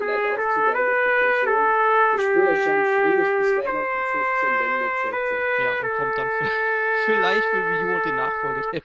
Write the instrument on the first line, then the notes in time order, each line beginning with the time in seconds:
trumpet
0.00 G#4
0.37 A4
0.74 B4
1.46 A4
2.18 G4
3.66 C5
5.12 B4
5.83 A4